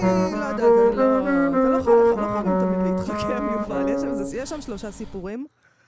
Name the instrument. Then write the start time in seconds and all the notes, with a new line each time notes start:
bassoon
0.00 F#3
0.29 G#3
0.60 A#3
0.95 C4
1.22 C#4
1.51 C4
1.85 A#3
2.14 G#3
2.44 F#3
3.06 G#3
3.68 C#3